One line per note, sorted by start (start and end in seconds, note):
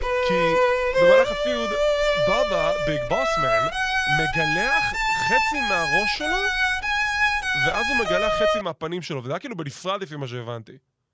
0.02 0.93 B4
0.93 1.24 C5
1.24 3.09 D5
3.10 3.71 E5
3.71 4.32 F#5
4.32 4.93 G#5
4.93 5.54 A5
5.54 6.15 G#5
6.19 6.81 F#5
6.82 7.41 G#5
7.41 7.72 F#5
7.74 8.05 G#5
8.05 8.61 D#5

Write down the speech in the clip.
כי במהלך הפיוד, בבא, ביג בוסמן, מגלח חצי מהראש שלו, ואז הוא מגלח חצי מהפנים שלו, וזה היה כאילו בנפרד לפי מה שהבנתי.